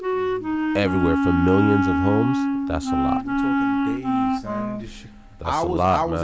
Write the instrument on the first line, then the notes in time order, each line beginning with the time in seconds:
clarinet
0.00 F#4
0.40 D#4
0.81 C#4
2.82 C4
3.23 C#4
4.00 C4
4.41 G#3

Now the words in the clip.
Mm-hmm. everywhere for millions of homes. That's a lot. We talking days, son. This shit. That's a hours, lot, hours man.